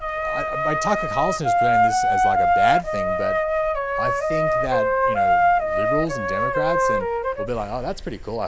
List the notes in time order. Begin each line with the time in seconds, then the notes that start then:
0.00 D#5
1.43 F5
1.88 F#5
2.34 F5
2.83 D#5
3.75 C#5
4.20 D#5
4.70 C5
5.15 F5
5.59 D#5
6.08 C#5
6.53 C5
7.00 A#4
7.23 C5
7.35 C#5